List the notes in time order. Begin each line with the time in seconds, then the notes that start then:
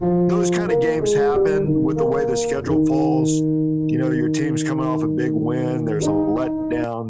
0.01 F3
0.67 A#3
1.00 G#3
1.34 G3
1.65 D#3
1.95 A#3
2.66 D#3
6.02 D#4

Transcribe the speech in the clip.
those kind of games happen with the way the schedule falls. You know, your team's coming off a big win. There's a letdown.